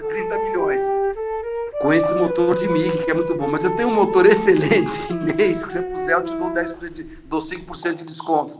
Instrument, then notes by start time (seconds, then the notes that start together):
flute
0.00 A4
0.56 G4
1.15 A4
1.42 A#4
1.72 D5
2.27 B4
3.40 A4
4.52 G#4
5.08 E4
5.67 F#4
6.22 E4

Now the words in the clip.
é 30 milhões. Com esse motor de MiG, que é muito bom. Mas eu tenho um motor excelente chinês, que você puser, eu te dou 10%, de, dou 5% de desconto.